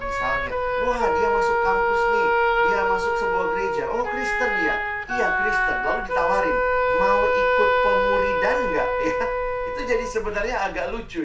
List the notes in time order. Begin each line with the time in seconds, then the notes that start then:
0.00 C#5
0.49 B4
0.99 A#4
4.04 G#4
5.08 F#4
6.08 B4